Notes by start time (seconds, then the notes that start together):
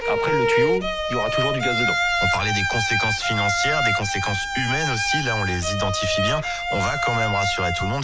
0.00 A#4
0.81 D#5
1.60 F5
2.39 G5
3.21 F5
4.01 G5
5.61 D#5
6.43 F5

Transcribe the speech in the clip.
Après, le tuyau, il y aura toujours du gaz dedans. On parlait des conséquences financières, des conséquences humaines aussi. Là, on les identifie bien. On va quand même rassurer tout le monde.